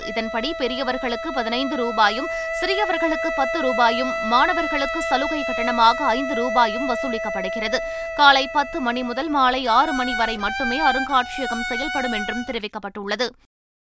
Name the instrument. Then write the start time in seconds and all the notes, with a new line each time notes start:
violin
0.00 E5
9.64 F#5
10.40 G5
11.08 F#5